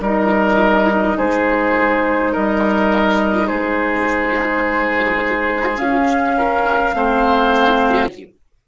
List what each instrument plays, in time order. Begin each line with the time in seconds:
0.00 bassoon G3, clarinet D#4, oboe A#4, flute D#5
1.17 bassoon G#3, oboe G#4, flute C5
2.32 bassoon G3, oboe A#4, flute D#5
3.47 bassoon G#3, oboe G#4, flute C5
5.77 clarinet C#4, bassoon C#4, flute F5
6.37 oboe A#4
6.94 bassoon A3, clarinet C4, oboe C5